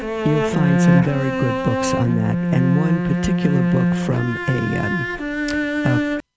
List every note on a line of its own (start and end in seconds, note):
0.00 0.52 A3
0.52 1.03 F3
1.05 2.05 C4
2.05 4.11 F3
4.16 5.18 F4
5.18 6.20 D4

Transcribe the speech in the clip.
you'll find some very good books on that. And one particular book from a, um, a